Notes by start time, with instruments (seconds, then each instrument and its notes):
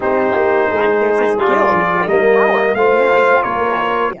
0.00 tuba C4, trombone D#4, horn G4, trumpet C5
0.35 tuba A#3
0.68 tuba G#3, horn G#4
1.37 tuba G3, trombone F4, trumpet D5
1.72 tuba F3
2.07 tuba G3, trombone A#3, horn A#4, trumpet D#5
2.74 tuba A3, trombone F4, horn C5, trumpet F5
3.42 tuba A#3, horn A#4, trumpet C#5